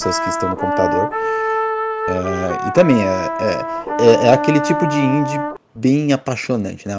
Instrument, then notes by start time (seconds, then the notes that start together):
trombone
0.00 E4
0.58 D4
1.11 A4
2.23 G4
2.48 F#4
2.75 E4
3.88 D4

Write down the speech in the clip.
seus que estão no computador. Uh, e também é, é, é, é, aquele tipo de indie bem apaixonante, né?